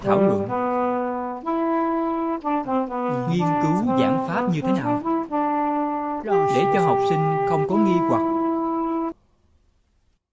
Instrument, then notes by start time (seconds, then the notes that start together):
saxophone
0.02 G3
0.48 B3
1.42 E4
2.41 D4
2.64 C4
2.88 B3
3.36 D4
3.84 C4
4.30 B3
4.60 C4
4.81 D4
5.01 E4
5.27 D4
6.26 G4
7.67 E4